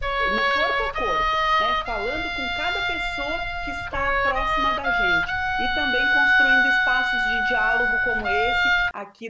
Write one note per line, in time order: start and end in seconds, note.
0.01 0.93 C#5
0.94 1.84 D#5
1.84 3.90 F5
3.92 4.34 C#5
4.34 4.80 D#5
4.83 5.27 F5
5.27 8.24 F#5
8.24 8.91 F5